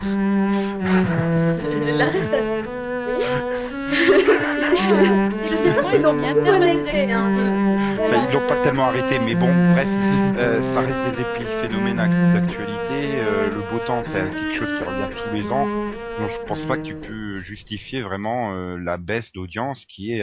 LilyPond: \new Staff \with { instrumentName = "cello" } { \time 4/4 \tempo 4 = 113 g4. fis8 e4 d4 | a4 b2 cis'4 | d'4 g4 a4 d4~ | d4 g2 a8 b8~ |
b8 c'4 f4 g4 c8~ | c8 c'8 ais8 a8 g8 f4 ais8~ | ais8 a4 ais4 dis8 dis'8 d'8 | c'8 ais8 gis4 ais4 dis4 | }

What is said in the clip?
L'arrestation, oui. Moi, Je sais pas ils ont ont mis un beaucoup terme à ces connecté, hein. activités. Enfin, Voilà, ils l'ont je- pas tellement arrêté, mais bon, bref, euh, ça reste des épiphénomènes ac- d'actualité. euh, le beau temps, c'est quelque chose qui revient tous les ans. Donc, je pense pas que tu peux justifier vraiment euh, la baisse d'audience, qui est